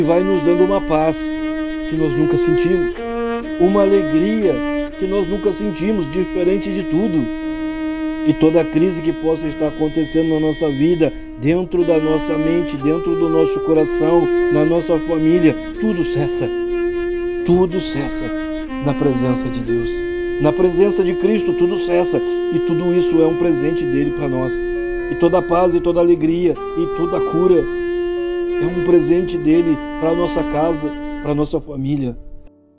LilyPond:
\new Staff \with { instrumentName = "viola" } { \time 4/4 \tempo 4 = 61 d'4 dis'4 f'4 ais8 dis'8~ | dis'8 d'8 dis'2.~ | dis'1 | d'4 g'4 f'4 dis'4 |
f'2 dis'4 c'4 | f'1~ | f'2. g'4 | f'2 d'2 | }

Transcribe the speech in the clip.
vai nos dando uma paz que nós nunca sentimos, uma alegria que nós nunca sentimos, diferente de tudo. E toda crise que possa estar acontecendo na nossa vida, dentro da nossa mente, dentro do nosso coração, na nossa família, tudo cessa. Tudo cessa na presença de Deus. Na presença de Cristo, tudo cessa. E tudo isso é um presente dele para nós. E toda a paz e toda a alegria e toda a cura é um presente dele para nossa casa, para nossa família.